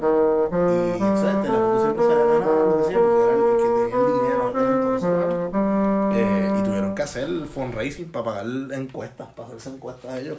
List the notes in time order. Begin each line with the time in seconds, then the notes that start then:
0.00 D#3
0.50 F3
0.98 G3
1.45 A3
1.96 A#3
2.42 D#3
2.92 A#3
3.90 B3
4.53 C4
5.00 F3
5.52 G3